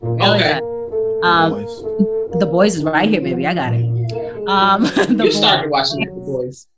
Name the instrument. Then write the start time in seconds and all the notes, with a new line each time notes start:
tuba
0.01 A#2
0.44 A#3
0.90 A3
1.36 A#3
1.83 A3
2.30 A#3
2.77 D#3
3.21 F3
3.65 A#2
4.11 A#3
4.35 G#3
4.58 F#3
5.04 D#3
5.48 C#3
5.95 F#3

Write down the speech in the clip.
Really Okay. good. Um Boys. the boys is right here, baby. I got it. Um the you Boys- started watching the boys.